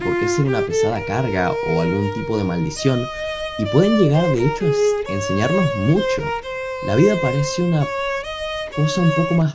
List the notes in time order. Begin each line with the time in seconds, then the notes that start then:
0.00 F4
0.47 G4
0.70 A4
0.95 A#4
2.76 D#5
3.65 D5
4.13 C5
4.37 A#4
4.60 G#4
5.05 C#5
5.95 C5
6.19 A#4
6.42 C5
7.79 C#5
8.23 D#5
8.71 C#5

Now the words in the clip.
por qué ser una pesada carga o algún tipo de maldición, y pueden llegar de hecho a enseñarnos mucho, la vida parece una cosa un poco más